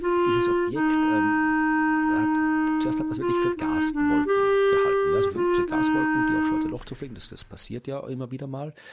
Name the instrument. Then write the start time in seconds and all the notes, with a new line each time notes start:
clarinet
0.00 F4
0.71 D#4
3.19 F4
3.56 D#4
3.92 D4
4.25 G4
5.34 F4
5.67 D#4